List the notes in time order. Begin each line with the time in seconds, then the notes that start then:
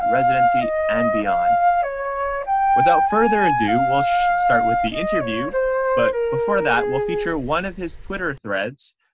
0.00 F5
0.61 D#5
1.23 F5
1.83 C#5
2.46 G5
3.07 G#5
3.67 F5
4.91 D#5
5.20 C#5
5.52 C5
6.12 A#4
6.72 G#4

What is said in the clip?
residency, and beyond. Without further ado, we'll sh- start with the interview. But before that, we'll feature one of his Twitter threads